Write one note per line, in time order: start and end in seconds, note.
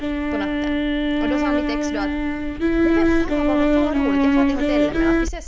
0.00 2.60 D4
2.60 3.26 E4
3.28 3.92 D4
3.92 4.58 C#4
4.59 4.92 D4
4.93 5.26 E4